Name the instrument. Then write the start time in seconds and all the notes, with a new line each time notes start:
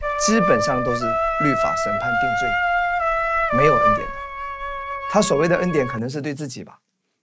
flute
0.01 D5
1.00 E5
2.00 F5
3.00 E5
3.50 D5
3.97 C#5